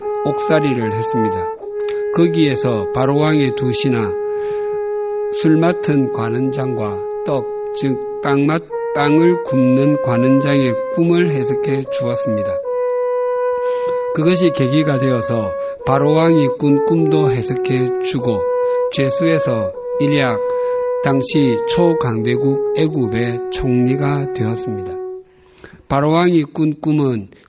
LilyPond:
\new Staff \with { instrumentName = "horn" } { \time 4/4 \tempo 4 = 76 gis'4 a'4 gis'2~ | gis'1~ | gis'2. ais'4 | c''2 gis'4 cis''4 |
b'2 cis''2 | b'4 a'8 g'8 fis'4 b'4 | cis''4 b'2 ais'4 | gis'4 fis'2. | }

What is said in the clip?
옥살이를 했습니다. 거기에서 바로왕의 두 신하 술 맡은 관원장과 떡, 즉 빵맛 빵을 굽는 관원장의 꿈을 해석해 주었습니다. 그것이 계기가 되어서 바로왕이 꾼 꿈도 해석해 주고 죄수에서 일약 당시 초강대국 애굽의 총리가 되었습니다. 바로왕이 꾼 꿈은